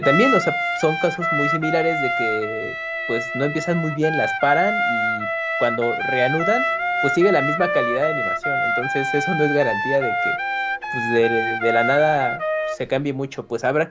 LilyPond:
\new Staff \with { instrumentName = "trumpet" } { \time 4/4 \tempo 4 = 150 e''4 f''4 g''4 e''4 | f''2 e''2~ | e''2 g''4 f''4~ | f''4 e''4. f''8 g''4 |
e''4 f''4 e''4 d''4 | e''4 f''4 g''2 | a''4 f''4 g''4 gis''4 | g''4 f''4 g''8 f''8 dis''4 | }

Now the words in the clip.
también, o sea, son casos muy similares de que pues no empiezan muy bien, las paran y cuando reanudan, pues sigue la misma calidad de animación. Entonces eso no es garantía de que pues de, de la nada se cambie mucho, pues habrá